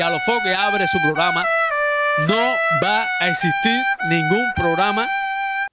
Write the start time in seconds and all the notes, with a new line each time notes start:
0.00 F#5
0.57 G5
1.14 F#5
1.43 E5
1.70 D5
2.27 E5
2.82 F#5
3.40 G5
3.98 F#5
4.55 G5